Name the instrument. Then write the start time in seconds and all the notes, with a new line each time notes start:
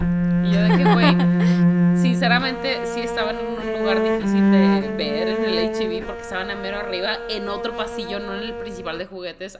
cello
0.00 F3
2.40 A#3
3.61 A3
4.22 G3
4.81 A3
6.03 A#3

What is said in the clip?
Y yo de que, güey, sinceramente, sí estaban en un lugar difícil de ver en el HEB porque estaban a mero arriba en otro pasillo, no en el principal de juguetes.